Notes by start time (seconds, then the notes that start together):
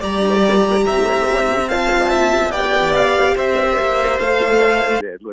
0.00 G3 G4 D5 A#5
0.85 C4 E5
1.68 F4 F5 A5
2.09 E5
2.51 B3 G4 D5 G5
2.95 F5
3.35 C4 C5 E5
3.77 A#3
4.19 A3 A4 F5